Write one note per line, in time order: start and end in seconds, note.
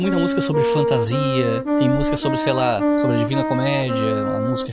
0.00 0.51 C#4
0.51 1.06 A#3
1.10 1.64 C4
1.64 2.19 D4
2.21 2.76 D#4
2.78 3.30 D4
3.30 3.85 D#4
3.87 4.68 C4